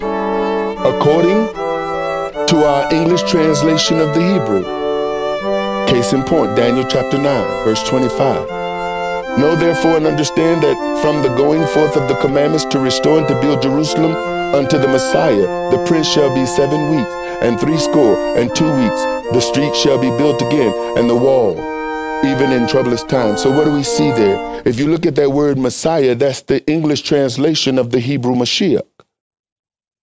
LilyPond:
<<
  \new Staff \with { instrumentName = "violin" } { \time 4/4 \tempo 4 = 78 a'4 d''4 e''4 fis''4 | e''2 d''2 | e''2. f''4 | g''4 a''2 g''8 f''8 |
e''2 f''4 g''4 | a''2. ais''4 | a''4 ais''2. | g''2 fis''4 f''4 | }
  \new Staff \with { instrumentName = "horn" } { \time 4/4 e'4 a'4 b'8 cis''8 d''4~ | d''4 cis''4 a'4 b'4 | c''1~ | c''2 d''2 |
c''1~ | c''2. d''4 | c''4 d''2. | ais'2 a'4 ais'4 | }
  \new Staff \with { instrumentName = "saxophone" } { \time 4/4 cis'4 d'4 g'4 a'4 | b'4 a'8 g'8 fis'4 g'4~ | g'2 a'8 g'8 a'4 | e'4 f'2 g'4~ |
g'2 f'4. e'8 | f'1 | dis'4 f'2. | dis'2 c'4 d'4 | }
  \new Staff \with { instrumentName = "bassoon" } { \time 4/4 g4 fis4 e4 d4 | g4 a4 d4 g4 | c'4. b8 a4 f4 | c'4 f'8 e'8 d'8 c'8 b4 |
c'4 ais4 a8 f8 c'4 | f2 f'4 d'4 | c'4 ais2. | dis'2. ais4 | }
>>